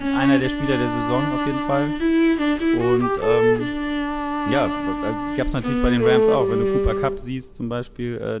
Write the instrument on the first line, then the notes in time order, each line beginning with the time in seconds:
viola
0.00 C#4
0.42 D4
2.00 E4
2.38 D4
2.60 E4
2.80 F#4
3.00 G4
3.21 A4
3.59 D4
5.63 B3
6.00 A3
6.37 G3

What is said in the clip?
einer der Spieler der Saison auf jeden Fall. Und ähm, ja, gab es natürlich bei den Rams auch. Wenn du Cooper Cup siehst zum Beispiel, äh,